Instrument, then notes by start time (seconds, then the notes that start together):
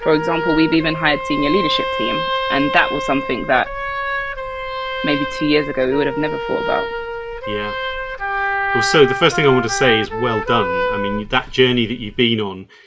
oboe
0.00 A#4
0.79 C5
3.64 C#5
4.36 C5
5.90 A#4
7.41 C5
8.19 G4
9.30 F4
9.67 G4
10.10 A4
10.46 B4